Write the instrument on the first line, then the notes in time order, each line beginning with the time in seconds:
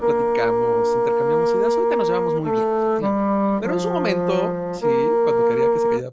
bassoon
0.00 A#3
2.43 A3
3.00 G3
3.63 F3
4.81 A#3